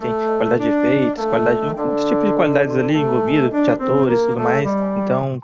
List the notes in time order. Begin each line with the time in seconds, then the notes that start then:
0.00 A3
0.58 D4
1.17 A3
1.76 D3
2.92 A3
3.51 D4
3.78 C4
4.07 A#3
4.37 A3
4.63 G3